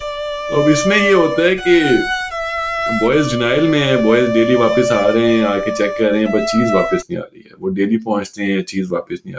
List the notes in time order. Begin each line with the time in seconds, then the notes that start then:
0.00 D5
1.57 F#5
2.30 E5
3.12 D5
6.25 E5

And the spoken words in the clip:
तो अब इसमें ये होता है कि बॉयज़ डिनाइल में है बॉयज़ डेली वापस आ रहे हैं, आके चेक कर रहे हैं बट चीज़ वापस नहीं आ रही है। वो डेली पहुँचते हैं चीज़ वापस नहीं आ